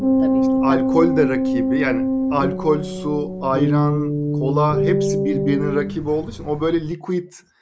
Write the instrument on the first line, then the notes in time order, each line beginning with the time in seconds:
tuba
0.00 C4
2.40 F#3
3.52 D3
4.71 G3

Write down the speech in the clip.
tabii işte. Alkol de rakibi. Yani alkol, su, ayran, kola hepsi birbirinin rakibi olduğu için o böyle liquid